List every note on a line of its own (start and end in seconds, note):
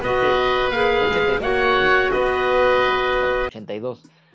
0.00 0.70 B3
0.00 0.72 F#4
0.00 1.40 B4
0.00 0.70 D#5
0.70 1.05 A#3
0.70 1.41 G#4
0.70 1.40 F5
1.08 1.40 G#3
1.40 2.10 A#3
1.40 3.49 F#4
1.40 2.12 C#5
1.40 2.11 F#5
2.11 3.49 B3
2.11 3.49 B4
2.11 3.49 D#5